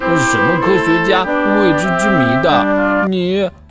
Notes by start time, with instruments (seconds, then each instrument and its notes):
0.00 bassoon C4, clarinet E4, oboe G4, flute C5
0.34 bassoon B3
0.60 bassoon A3, oboe A4
1.22 bassoon B3, clarinet D4, oboe G4, flute D5
1.83 bassoon C4, clarinet C4, flute E5
2.45 bassoon G3, clarinet D4, flute D5
2.76 oboe F4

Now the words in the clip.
什么科学家、未知之谜的？你，